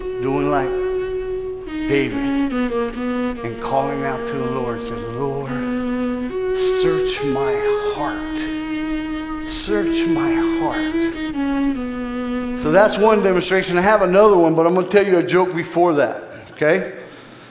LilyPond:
\new Staff \with { instrumentName = "viola" } { \time 4/4 \tempo 4 = 143 fis'1 | dis'4 cis'4 b8 ais8 b4 | ais1~ | ais4 b2 fis'4~ |
fis'4 gis'2 dis'4~ | dis'2. e'4~ | e'4. dis'8 e'8 dis'8 cis'4 | b2. ais4 | }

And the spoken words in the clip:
doing like David and calling out to the Lord and say, Lord, search my heart. Search my heart. So that's one demonstration. I have another one, but I'm going to tell you a joke before that, okay?